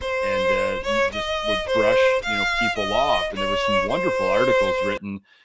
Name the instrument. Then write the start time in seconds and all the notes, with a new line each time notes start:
violin
0.01 C5
0.83 C#5
1.12 D#5
1.66 C5
2.22 F5
2.75 D#5
3.36 C#5
3.88 C5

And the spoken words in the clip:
And uh, just would brush, you know, people off. And there were some wonderful articles written,